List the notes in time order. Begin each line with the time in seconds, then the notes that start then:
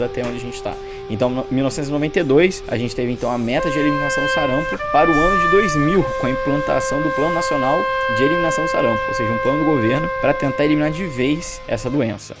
0.00 G4
3.57 C5
4.78 D5
5.99 C5